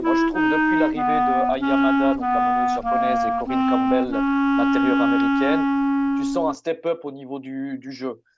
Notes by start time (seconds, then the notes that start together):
0.00 E4
0.31 D#4
0.93 B3
1.58 C#4
2.18 B3
2.82 A#3
3.45 C4
4.08 C#4